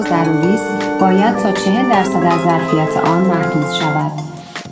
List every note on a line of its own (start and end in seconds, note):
0.00 1.32 D4
0.00 2.01 D4
0.00 1.35 A4
0.00 1.34 F#5
1.32 2.00 B3
1.32 2.69 G4
1.32 2.00 D5
2.00 4.01 C4
2.00 2.67 C4
2.00 3.34 E5
2.67 3.34 A3
2.67 4.01 A4
3.37 4.01 F3
3.37 4.01 F5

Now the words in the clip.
ضروری است، باید تا چهل درصد از ظرفیت آن محدود شود.